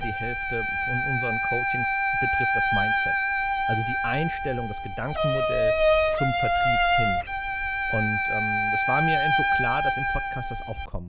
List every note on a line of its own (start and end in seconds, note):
0.00 5.15 G5
5.15 6.17 D#5
6.17 7.21 F5
7.26 10.86 G5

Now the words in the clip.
die Hälfte von unseren Coachings betrifft das Mindset. Also die Einstellung, das Gedankenmodell zum Vertrieb hin. Und ähm, das war mir irgendwo klar, dass im Podcast das auch kommen